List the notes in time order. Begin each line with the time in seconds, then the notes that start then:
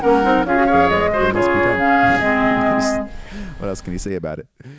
0.00 A#3 C#4 A#4 F#5
0.22 C4 D#4
0.44 C#4 F4 G#4 F5
0.56 F#4
0.66 G#4 C#5
0.89 G#3 D#5
1.12 F#4 C5
1.31 C#3 F4 G#4 C#5
1.77 C#4 F5
2.19 G#3 C4 D#5